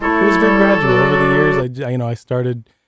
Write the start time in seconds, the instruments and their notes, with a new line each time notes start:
0.00 bassoon A3, clarinet E4, oboe A4, flute C#5
0.40 bassoon G3
0.81 bassoon F#3, clarinet F#4, flute D5